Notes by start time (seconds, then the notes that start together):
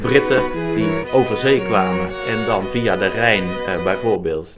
0.02 B3 D#4 F#4 B4
0.52 E3 E4 G#4
0.78 A#4 C#5
1.02 B3 F#4 B4 D#5
1.56 F#3 A#4 C#5
2.08 A#3 C#5 F#5
2.61 B3 B4 D#5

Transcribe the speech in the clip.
Britten die over zee kwamen en dan via de Rijn eh, bijvoorbeeld